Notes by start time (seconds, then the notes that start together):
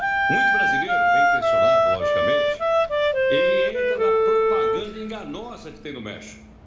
0.00 G5
0.86 F5
1.41 E5
1.99 D5
2.59 E5
2.89 D5
3.13 C5
3.73 B4
3.97 A4